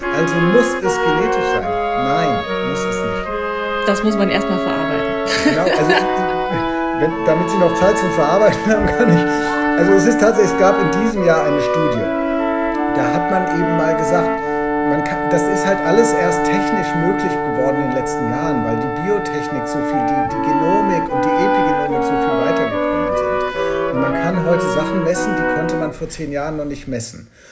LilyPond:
<<
  \new Staff \with { instrumentName = "flute" } { \time 4/4 \tempo 4 = 74 cis''4 fis''4 f''4 dis''4~ | dis''4 e''2 fis''4 | gis''8. a''2 fis''4~ fis''16~ | fis''4.~ fis''16 d''4 e''4 fis''16~ |
fis''8. e''4 fis''2~ fis''16~ | fis''1~ | fis''8 g''8 a''4 g''4 fis''8 e''8 | d''4 cis''8 d''16 e''16 cis''4 b'4 | }
  \new Staff \with { instrumentName = "oboe" } { \time 4/4 gis'4 ais'8 c''8 cis''2 | c''4 cis''2 b'4~ | b'8. cis''2 a'4~ a'16~ | a'8. cis''4 b'4. a'8.~ |
a'1~ | a'1~ | a'2 b'4 cis''4~ | cis''8 b'4 ais'16 gis'16 ais'4 fis'4 | }
  \new Staff \with { instrumentName = "clarinet" } { \time 4/4 f'4 fis'4 gis'4 ais'4 | gis'2 a'4 fis'4 | e'2~ e'8. d'4~ d'16~ | d'8. cis'4 fis'4 e'4~ e'16~ |
e'16 d'4 cis'8 d'2~ d'16~ | d'1~ | d'4 e'4 d'4 cis'4 | d'8 fis'8 g'8 cis'8 fis'8 e'8 dis'4 | }
  \new Staff \with { instrumentName = "bassoon" } { \time 4/4 cis'8 c'8 ais4 gis4 fis4 | gis4 cis'2 dis'4 | e'8. a2 d4 d'16~ | d'8. ais4 b4 cis'4 d'16~ |
d'8. a4 d2~ d16~ | d1 | d'4 cis'4 b4 ais4 | b4 e4 fis4 b,4 | }
>>